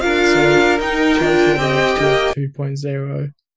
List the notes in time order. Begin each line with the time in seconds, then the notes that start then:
0.00 D4 F4 A#4 F5
0.79 D#4 G5
1.19 D4 F4
1.56 C4 G4 D#5
1.98 A#3